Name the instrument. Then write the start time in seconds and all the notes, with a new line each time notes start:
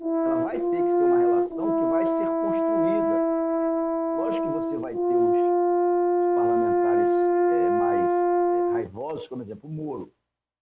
horn
0.00 E4
0.52 F4
1.50 E4
4.93 F4